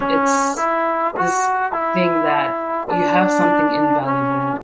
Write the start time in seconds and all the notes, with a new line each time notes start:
0.00 C#4
0.56 E4
1.17 F#4
1.72 E4
2.90 D4
4.03 C#4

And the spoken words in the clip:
it's this thing that you have something invaluable